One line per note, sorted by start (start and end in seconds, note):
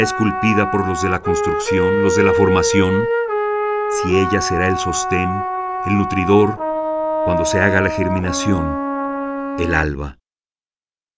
0.00 1.21 F#4
1.24 1.65 G#4
1.65 3.28 A#4
3.28 4.10 G#4
4.12 6.57 F#4
6.57 8.22 D#4
8.23 9.87 C#4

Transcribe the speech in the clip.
esculpida por los de la construcción, los de la formación, si ella será el sostén, el nutridor, cuando se haga la germinación, el alba.